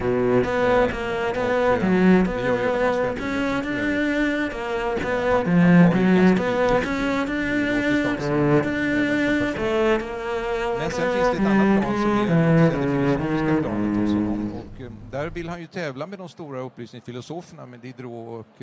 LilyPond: \new Staff \with { instrumentName = "cello" } { \time 4/4 \tempo 4 = 132 b,4 b4 ais4 b4 | fis4 b2 cis'4 | d'2 ais4 b4 | f4 fis4 b4 cis'4 |
d'2 d4 d'4~ | d'4 a4 ais2 | b4 g4 gis4 e4 | cis4 dis4 gis,2 | }